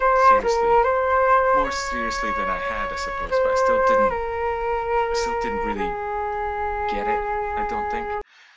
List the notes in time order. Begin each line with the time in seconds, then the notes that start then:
0.00 C5
0.43 A#4
0.83 C5
1.64 C#5
3.30 C5
4.09 A#4
5.75 G#4